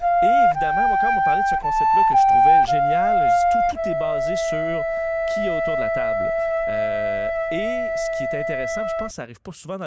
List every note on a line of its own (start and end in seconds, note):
0.00 0.54 F5
0.54 1.61 G5
1.62 2.12 A5
2.12 2.66 G5
2.66 3.74 F5
3.75 9.10 E5